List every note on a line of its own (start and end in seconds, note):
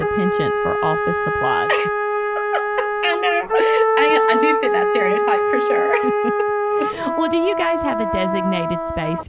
0.00 3.45 G#4
3.49 4.62 A4
4.62 6.92 G#4
6.93 9.23 E4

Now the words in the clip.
a penchant for office supplies. I know. I, I do fit that stereotype for sure. well, do you guys have a designated space